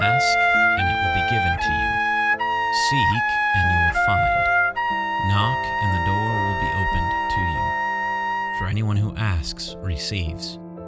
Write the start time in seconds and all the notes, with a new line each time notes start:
0.00 F5
0.77 G5
1.57 G#5
2.38 A#5
3.14 G#5
3.94 F5
4.75 A#5